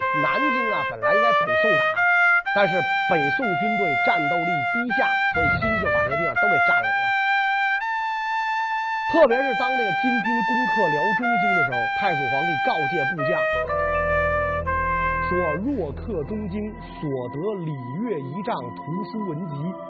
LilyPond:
\new Staff \with { instrumentName = "trumpet" } { \time 4/4 \tempo 4 = 123 c''2 d''4 dis''4 | f''4 g''2 f''4~ | f''2 g''4 f''8 e''8 | d''8 e''8 f''4 g''2 |
a''2. g''4~ | g''4 a''2 f''4 | g''2. dis''4 | d''2 c''2 | }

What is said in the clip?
南京啊，本来应该北宋打，但是北宋军队战斗力低下，所以金就把这些地方都给占领了。特别是当这个金军攻克辽中京的时候，太祖皇帝告诫部将说：“若克中京，所得礼乐仪仗、图书文集，